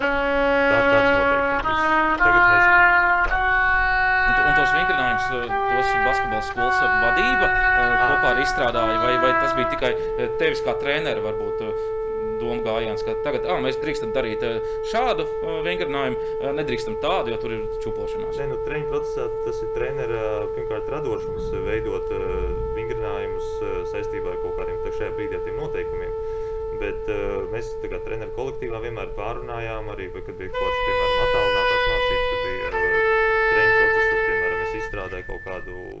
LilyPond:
\new Staff \with { instrumentName = "oboe" } { \time 4/4 \tempo 4 = 55 cis'4. dis'8 f'4 fis'4~ | fis'4 g'4 fis'2 | e'4 a'2.~ | a'1~ |
a'1~ | a'1~ | a'1 | b'2 a'2 | }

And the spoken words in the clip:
Tā tāda noteikuma viss. Tagad mēs tā. Un, un tos vingrinājumus, eh, tos basketbola skolas vadība à, eh, kopā ar izstrādāja, vai, vai tas bija tikai eh, tevis kā treneris, varbūt doma gājiens, ka tagad à, mēs drīkstam darīt šādu vingrinājumu, nedrīkstam tādu, jo tur ir čūpošanās. Nē, nu, treniņu procesā tas ir treneris pirmkārt radošums, veidot vingrinājumus saistībā ar kaut kādiem šajā brīdī ar tiem noteikumiem. Bet uh, mēs kā treneru kolektīvā vienmēr pārunājām, arī kad bija kaut kādas, piemēram, attālinātās mācības, kad bija uh, treniņu process, tad, piemēram, es izstrādāju kaut kādu